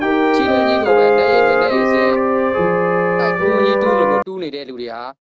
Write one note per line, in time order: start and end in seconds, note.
0.00 0.43 D#4
0.00 0.85 G4
0.00 0.44 A#4
0.00 0.85 G5
0.44 0.83 C4
0.44 0.86 D#5
0.83 1.25 G#3
0.83 1.70 G#4
0.83 3.39 C5
0.83 1.69 F5
1.31 1.69 A#3
1.69 2.54 C4
1.69 2.53 G4
1.69 2.11 D#5
2.15 4.22 D5
2.53 3.39 F3
2.53 3.37 G#4
3.38 4.22 G3
3.38 3.80 G4
3.38 4.22 B4
3.84 4.22 F4